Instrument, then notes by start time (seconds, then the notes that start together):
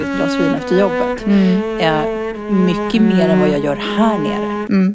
cello
0.00 C#4
0.58 B3
1.18 A3
2.34 G#3
2.94 F#3
3.53 G#3